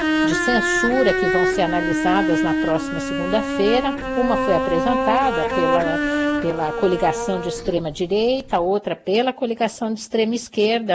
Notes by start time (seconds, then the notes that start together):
0.00 D#4
0.30 F4
0.92 F#4
1.53 D#4
2.75 C#4
4.01 C4
5.21 A#3
5.50 C4
5.82 D4
6.43 A#3